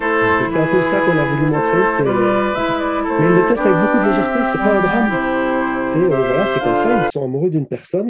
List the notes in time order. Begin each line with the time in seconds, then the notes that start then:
0.00 A3 E4 A4 C5
0.49 E3 G#4 B4
1.51 A3 A4 C5
2.04 G3 F4 B4 D5
2.53 G#3 E4 E5
2.79 D5
3.03 A3 A4 C5
3.55 B3 D4 G4 D5
4.03 C4 E5
4.30 C4
4.58 G3 D5
4.82 B3
5.07 C3 E4 C5
6.09 G4 C5 E5
6.60 D3 F4 F5
6.89 B4